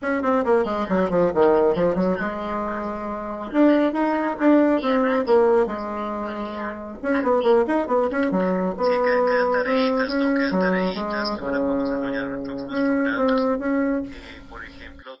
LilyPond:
\new Staff \with { instrumentName = "bassoon" } { \time 4/4 \tempo 4 = 137 cis'8 c'8 ais8 gis8 fis8 f8 dis4 | f8 fis8 gis2. | d'4 dis'4 d'4 c'4 | ais4 gis2. |
cis'8 b8 ais8 dis'8 b8 cis'8 fis4 | b2 c'4 cis'4 | fis4 gis4 cis2~ | cis4 cis'4 c'4 cis'4 | }